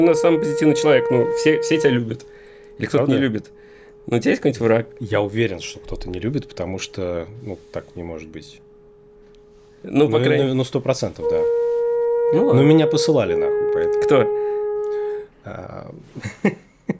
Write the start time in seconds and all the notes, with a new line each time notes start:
0.00 A#4
2.02 G#4
11.20 A#4
13.24 G#4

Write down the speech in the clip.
на самом позитивный человек, ну, все, все тебя любят. Или кто-то не любит. Ну, у тебя есть какой-нибудь враг? Я уверен, что кто-то не любит, потому что, ну, так не может быть. Ну, по ну, крайней ну, ну, сто процентов, да. Ну, ладно. меня посылали нахуй, поэтому. Кто? А,